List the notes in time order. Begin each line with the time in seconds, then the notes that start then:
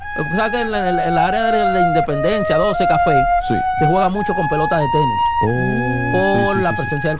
0.00 G#5
0.70 F#5
1.38 F5
2.08 D#5
2.72 F5
3.40 F#5
4.13 G#5
4.79 A#5
5.46 G#5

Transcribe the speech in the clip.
O sea, que en la, en la- área de la Independencia, 12 Café, Sí. se juega mucho con pelota de tenis Oh, por sí, sí, la sí, presencia del